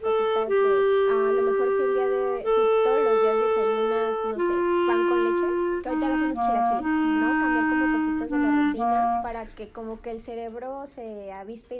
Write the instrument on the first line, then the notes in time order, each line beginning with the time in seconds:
clarinet
0.00 A4
0.47 G4
2.42 A4
4.35 F4
5.85 D#4
6.33 A#3
6.80 D#4
8.27 D4
8.75 A#3